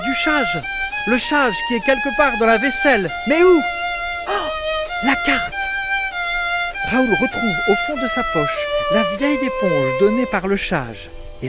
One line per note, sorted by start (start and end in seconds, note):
0.00 0.61 F5
0.62 0.91 G5
0.91 1.21 G#5
1.22 1.81 A#5
1.81 2.41 G#5
2.41 3.03 G5
3.08 4.26 F5
4.26 4.88 D#5
4.88 5.49 F5
5.51 6.11 G5
6.11 6.72 F5
6.73 7.31 G5
7.31 7.92 F5
7.95 8.55 E5
8.55 9.17 D5
9.19 10.41 C5